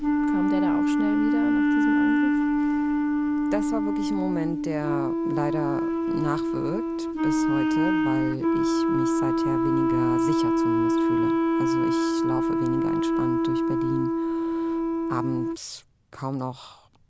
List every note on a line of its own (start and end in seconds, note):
0.00 4.80 D4
4.80 7.15 E4
7.15 8.35 D#4
8.39 15.56 E4